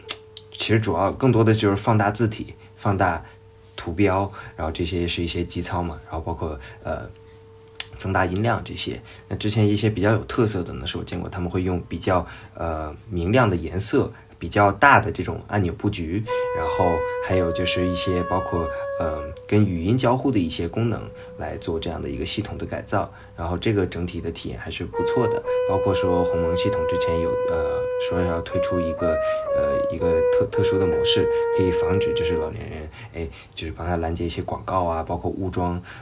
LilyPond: \new Staff \with { instrumentName = "horn" } { \time 4/4 \tempo 4 = 59 a'1~ | a'1~ | a'1~ | a'1 |
b'4 cis''2 b'4~ | b'1~ | b'8 ais'8 b'2. | cis''8 dis''8 cis''8 b'8 ais'2 | }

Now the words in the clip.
其实主要更多的就是放大字体、放大图标，然后这些是一些基操嘛，然后包括呃增大音量这些。那之前一些比较有特色的呢，是我见过他们会用比较呃明亮的颜色。比较大的这种按钮布局，然后还有就是一些包括呃跟语音交互的一些功能来做这样的一个系统的改造，然后这个整体的体验还是不错的。包括说鸿蒙系统之前有呃说要推出一个呃一个特特殊的模式，可以防止就是老年人哎就是帮他拦截一些广告啊，包括误装